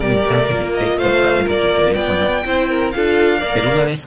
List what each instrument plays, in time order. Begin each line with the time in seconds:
0.00 cello G3, viola G4, violin A#4 D5
0.25 cello A3
0.49 cello A#3, viola F4
0.74 violin D#5
0.97 cello A3, violin C5 F5
1.43 cello A#3, violin A#4
1.49 violin D5
1.93 cello B3, violin D5 G5
2.44 cello C4, viola E4, violin C5
2.69 violin A#4
2.91 cello D4, viola F4, violin A4 F5
3.38 cello A#3, viola A#4, violin D5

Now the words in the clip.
un mensaje de texto a través de tu teléfono, pero una vez